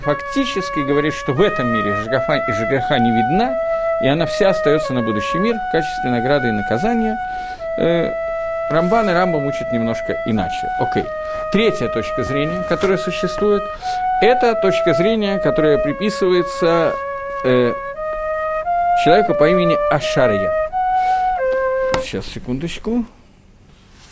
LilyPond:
\new Staff \with { instrumentName = "flute" } { \time 4/4 \tempo 4 = 87 cis''2 dis''4 e''4 | fis''4 e''4 dis''4 cis''4 | fis''2. e''4~ | e''2. fis''4 |
dis''1 | fis''4 e''4 dis''4 cis''4~ | cis''2 dis''4 f''4 | d''4 dis''4 fis''4 c''4 | }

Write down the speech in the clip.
фактически говорит, что в этом мире Гашгаха, не видна, и она вся остается на будущий мир в качестве награды и наказания. Э, Рамбан и Рамбам учат немножко иначе. Окей. Третья точка зрения, которая существует, это точка зрения, которая приписывается э, человеку по имени Ашария. Сейчас, секундочку.